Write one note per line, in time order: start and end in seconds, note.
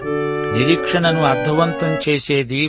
0.00 0.50 D3
0.00 1.02 F#4
0.00 1.01 A4
0.00 1.01 D5
0.50 0.76 D4
0.77 1.02 C#4
1.01 1.52 B3
1.01 1.55 D4
1.01 1.51 B4
1.01 1.52 G5
1.52 2.03 A#3
1.52 2.03 C#4
1.52 2.03 C#5
1.52 1.77 F#5
1.78 2.03 E5